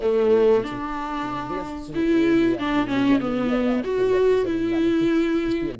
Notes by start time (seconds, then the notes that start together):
0.01 A3
0.63 D4
1.94 E4
2.59 D4
2.87 C#4
3.19 B3
3.84 F#4
4.45 E4